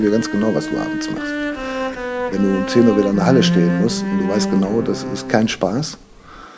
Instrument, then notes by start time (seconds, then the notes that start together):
cello
0.00 D#4
1.17 D4
1.54 C4
1.94 B3
2.34 C4
3.13 F3
3.87 G3
4.66 C3